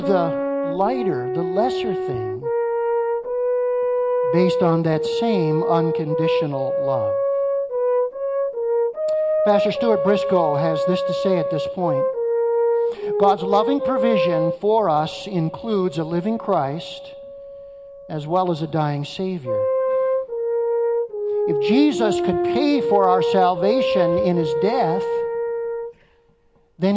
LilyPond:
\new Staff \with { instrumentName = "horn" } { \time 4/4 \tempo 4 = 74 cis'4 fis'2 ais'4 | b'2 ais'4. b'8 | cis''4. b'8 cis''8 ais'8 dis''4 | cis''2~ cis''8 c''8 ais'4 |
gis'8 ais'8 c''4 cis''2~ | cis''1 | c''4 ais'4 gis'4 f'4 | ais'4 c''4 ais'2 | }